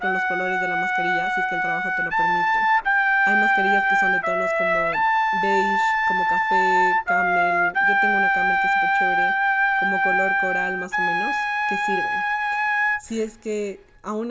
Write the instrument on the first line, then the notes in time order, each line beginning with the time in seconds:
trumpet
0.00 F#5
2.10 A5
2.84 G5
4.23 E5
4.93 A5
7.06 F5
7.74 G5
10.91 G#5